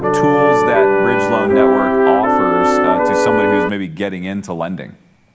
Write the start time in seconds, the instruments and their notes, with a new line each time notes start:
0.00 tuba F#3, trombone D4, horn A4, trumpet D5
0.73 tuba G3, horn G4, trumpet B4
1.48 tuba C4, trombone E4, trumpet G4
2.22 trombone D4, horn F#4, trumpet A4
2.96 tuba B3, horn G#4, trumpet B4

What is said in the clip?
tools that Bridge Loan Network offers uh, to somebody who's maybe getting into lending?